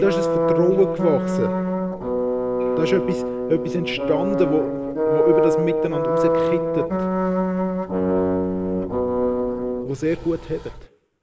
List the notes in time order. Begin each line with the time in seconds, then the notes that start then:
0.00 E3
0.97 F#3
1.99 B2
3.95 C#3
4.94 D#3
5.88 E3
6.89 F#3
7.88 F#2
8.88 B2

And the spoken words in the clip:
da ist ein Vertrauen gewachsen. Da ist etwas, etwas entstanden, wo, wo über das Miteinander rauskittet. Wo sehr gut hebt.